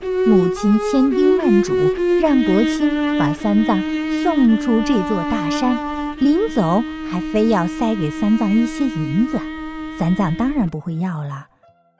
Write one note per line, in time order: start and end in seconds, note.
0.02 0.55 F#4
0.55 1.11 G#4
1.11 1.39 F#4
1.41 1.66 F4
1.66 1.94 F#4
1.96 2.24 F4
2.26 2.79 D#4
2.79 3.35 D4
3.40 4.48 D#4
4.48 6.16 D4
6.17 10.65 D#4